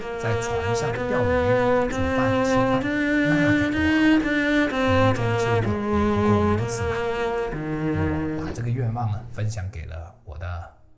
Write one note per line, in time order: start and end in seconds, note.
0.00 0.94 A#3
0.96 1.90 B3
1.90 2.82 C4
2.82 3.72 D4
3.72 4.19 D#4
4.23 4.70 D4
4.70 5.15 C4
5.15 5.62 A#3
5.65 6.58 G#3
6.58 7.52 A#3
7.53 8.46 D#3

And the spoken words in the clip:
在船上钓鱼、煮饭、吃饭，那该多好啊！人间至乐也不过如此吧。我把这个愿望呢分享给了我的